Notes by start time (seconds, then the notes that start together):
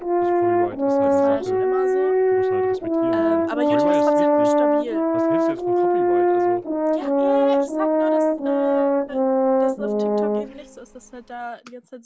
0.00 F4
0.71 C#4
1.40 F#4
2.81 E4
3.50 D4
4.86 E4
5.57 F4
6.64 D#4
6.99 C#4
7.67 D#4
8.37 C#4
9.07 C4
9.77 G#3